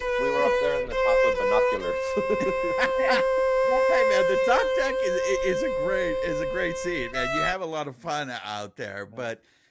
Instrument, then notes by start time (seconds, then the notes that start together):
violin
0.00 B4
0.91 C5
1.35 B4
1.80 C5
7.13 E5